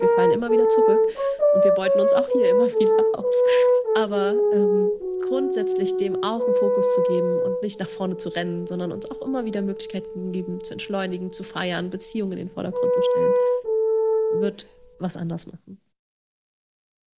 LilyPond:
\new Staff \with { instrumentName = "horn" } { \time 4/4 \tempo 4 = 132 ais'4 a'4. cis''8 d''4 | cis''4 b'4 a'4 b'4~ | b'8 a'8 gis'2 fis'4~ | fis'2 b'2~ |
b'4 a'2.~ | a'1~ | a'1 | b'2 a'2 | }